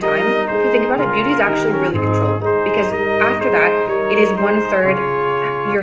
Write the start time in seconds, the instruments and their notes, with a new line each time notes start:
0.00 tuba G3, trombone D#4, horn A#4, trumpet D#5
0.47 tuba G#3, horn G#4, trumpet C5
0.97 tuba C#3, trombone F4, trumpet A#4
1.43 tuba D#3, trombone D#4, horn G4
1.71 trombone C#4
1.92 tuba G#2, trombone C4, horn D#4, trumpet G#4
2.40 tuba G#3, trombone D#4, horn G#4, trumpet C5
2.88 tuba G3, horn A#4, trumpet D#5
3.37 tuba G#3, horn G#4, trumpet C5
3.86 tuba G3, horn A#4, trumpet C#5
4.34 tuba G#3, horn G#4, trumpet C5
4.81 tuba C#3, trombone F4, trumpet C#5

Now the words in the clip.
time, if you think about it, beauty is actually really controllable because after that, it is one third your